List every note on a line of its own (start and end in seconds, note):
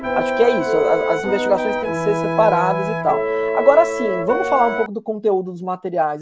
0.00 0.64 B3
0.00 1.21 E4
0.00 1.23 C5
0.00 0.60 G5
0.60 1.24 A3
0.60 1.51 F#5
1.23 1.85 B3
1.23 1.86 D#4
1.23 3.05 B4
1.57 1.83 G5
1.83 3.06 E3
1.83 4.27 E4
1.83 3.05 G#5
3.07 4.29 A3
3.07 4.86 C#5
3.07 4.28 E5
4.27 4.86 A#3
4.27 4.58 F#4
4.27 4.86 F#5
4.58 4.86 E4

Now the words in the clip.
Acho que é isso, as, as, investigações têm que ser separadas e tal. Agora sim, vamos falar um pouco do conteúdo dos materiais.